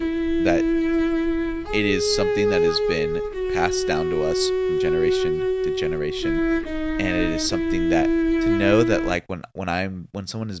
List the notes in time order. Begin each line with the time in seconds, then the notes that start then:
0.00 E4
1.65 G#4
3.33 F#4
6.22 E4
6.64 D#4
7.50 E4